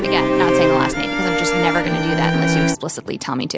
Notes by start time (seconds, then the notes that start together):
0.00 C3 D#4 G4 C5
0.92 A#3 D4 A#4 F5
1.84 E3 G5
2.32 C#4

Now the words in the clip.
Again, not saying the last name because I'm just never going to do that unless you explicitly tell me to.